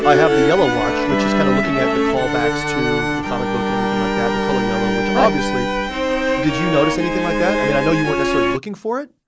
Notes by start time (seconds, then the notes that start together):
0.00 D4 F#4 A4 F#5
0.27 C#4 E4
0.53 B3 D4 B4
0.82 A3
1.08 G3 E5
1.61 A3 C#4 A4
2.15 D3 D4 F#5
3.22 G3 A#4 G5
5.36 B4
5.88 C4 D#4 C5
6.45 A#3 C#5
6.97 G#3 C5 G#5
8.04 C#4 F4 C#5